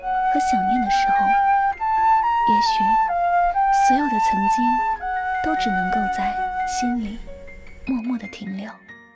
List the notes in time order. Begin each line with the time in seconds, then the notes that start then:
0.00 F#5
0.85 G5
1.79 A5
2.22 A#5
2.66 A5
3.08 F5
3.53 G5
3.97 A5
4.99 F#5